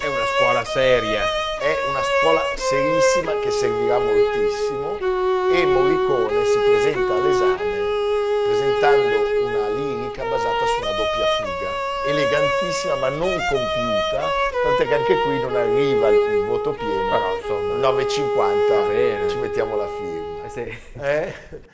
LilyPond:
\new Staff \with { instrumentName = "violin" } { \time 4/4 \tempo 4 = 93 cis''4 dis''4. cis''4. | c''4 gis'2~ gis'8. fis'16~ | fis'4.~ fis'16 gis'4 fis'4 gis'16~ | gis'2.~ gis'8. ais'16~ |
ais'8. dis''4 cis''2~ cis''16~ | cis''8 dis''16 f''16 dis''4 cis''8 b'8 ais'4 | gis'2 ais'4 gis'4~ | gis'1 | }